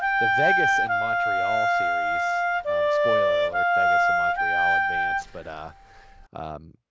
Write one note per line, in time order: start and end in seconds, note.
0.00 0.87 G5
0.87 2.63 F5
2.64 3.51 D5
3.52 4.35 F5
4.35 5.23 G5